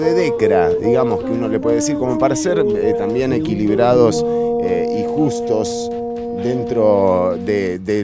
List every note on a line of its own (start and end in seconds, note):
0.01 0.40 A#3
0.40 0.80 A3
0.82 1.22 A#3
1.22 1.62 C4
1.62 2.03 D4
2.05 2.46 D#4
2.47 2.82 G#3
2.82 3.23 A#3
3.27 3.46 D#3
3.46 3.66 F3
3.67 3.87 G3
3.91 4.09 D#3
4.09 7.76 A#3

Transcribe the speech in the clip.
de Decra, digamos que uno le puede decir, como para ser eh, también equilibrados eh, y justos dentro de,